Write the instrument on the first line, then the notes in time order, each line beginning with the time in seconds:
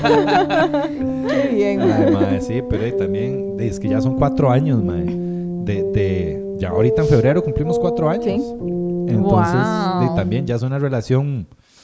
tuba
0.00 D4
0.97 C4
1.94 B3
2.89 G3
3.84 C4
4.76 F3
5.73 G3
6.69 A3
7.64 A#3
8.60 F3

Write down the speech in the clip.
Qué bien, Ay, mae. sí, pero también es que ya son cuatro años, mae. De, de, ya ahorita en febrero cumplimos cuatro años. Sí. Entonces, de, también ya es una relación